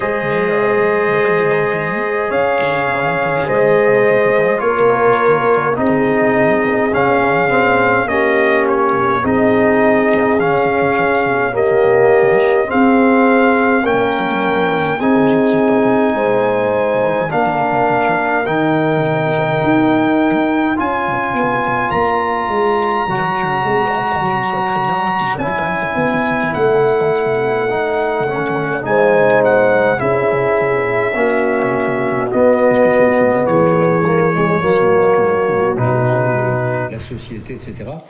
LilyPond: <<
  \new Staff \with { instrumentName = "trumpet" } { \time 4/4 \tempo 4 = 52 dis''2 f''4 dis''4 | cis''4 dis''4 f''4 dis''8 cis''8 | dis''4 f''4 dis''4 f''4 | g''4 gis''2 f''4 |
g''2 gis''4 ais''4~ | ais''2 gis''4 fis''4~ | fis''4 gis''8 fis''8 e''2 | dis''4 cis''2 b'4 | }
  \new Staff \with { instrumentName = "horn" } { \time 4/4 c''2 cis''4 c''4 | ais'4 gis'2 g'4 | gis'2 g'4 gis'4 | ais'4 gis'4 c''4 ais'4~ |
ais'2 cis''2~ | cis''1~ | cis''4 c''4 gis'4 fis'4~ | fis'4 gis'4 fis'2 | }
  \new Staff \with { instrumentName = "trombone" } { \time 4/4 gis'1 | f'4 dis'4 cis'8 c'8 cis'4 | dis'4 cis'4 ais4 c'4 | cis'4 dis'2 d'4 |
dis'2 f'2 | fis'2 e'2 | dis'8 cis'8 dis'4 e'4 cis'4 | b4. ais16 gis16 ais4 dis'4 | }
  \new Staff \with { instrumentName = "tuba" } { \time 4/4 gis2 cis'4 gis4 | ais4 c'4 cis'4 ais4 | c'4 cis'2 c'4 | ais4 c'4 gis4 ais4 |
dis4 dis'4 cis'8 b8 ais8 gis8 | fis8 gis8 fis4 cis'8 b8 a4~ | a4 gis4 cis'4 ais4 | b4 e4 fis4 b,4 | }
>>